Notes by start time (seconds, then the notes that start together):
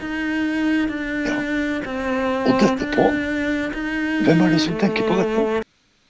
0.00 D#4
0.88 D4
1.85 C4
2.77 D4
3.73 D#4
4.69 A3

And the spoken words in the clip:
Ja. Og dette, på? hvem er det som tenker på dette?